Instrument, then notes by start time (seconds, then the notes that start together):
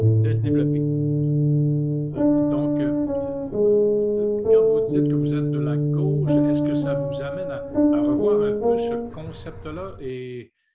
tuba
0.00 A2
0.43 D3
2.16 D4
3.06 C#4
3.53 G#3
4.44 A3
4.88 D3
6.26 D4
6.82 C#4
7.74 D4
8.17 G#3
8.61 A#3